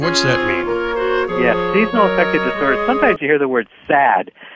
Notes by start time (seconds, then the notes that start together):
0.00 C#4 F4 G#4 C#5
0.31 C4
0.65 A#3 A#4
0.95 F#4 C5
1.26 F3 G#4 C#5
1.91 F#3 A#4 D#5
2.53 G#3 G#4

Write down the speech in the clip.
What's that mean? Yes, seasonal affective disorder. Sometimes you hear the word SAD,